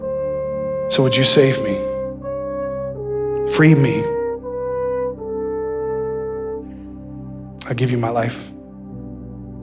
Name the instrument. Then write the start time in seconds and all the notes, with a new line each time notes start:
horn
0.00 C5
2.21 C#5
2.95 G#4
3.66 A#4
4.42 B4
5.17 A4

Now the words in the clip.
So would you save me? Free me. I give you my life.